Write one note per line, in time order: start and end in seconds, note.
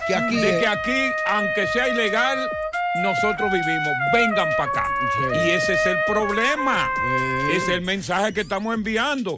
0.00 0.32 E5
0.34 2.72 D#5
2.72 3.36 F5
3.37 4.00 F#5
4.00 4.30 F5
4.30 4.62 D#5
4.64 5.28 C#5
5.28 6.21 D#5
6.21 6.53 C#5
6.56 7.83 C5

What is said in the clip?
Que aquí de es- que aquí, aunque sea ilegal, nosotros vivimos. Vengan para acá. Y ese es el problema. Ese es el mensaje que estamos enviando.